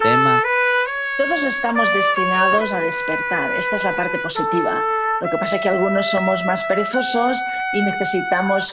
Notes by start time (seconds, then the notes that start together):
0.00 A4
0.43 B4
0.86 C#5
1.74 D5
2.15 C#5
2.60 B4
4.35 A4
5.24 E5
6.92 F#5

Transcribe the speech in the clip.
tema. Todos estamos destinados a despertar, esta es la parte positiva. Lo que pasa es que algunos somos más perezosos y necesitamos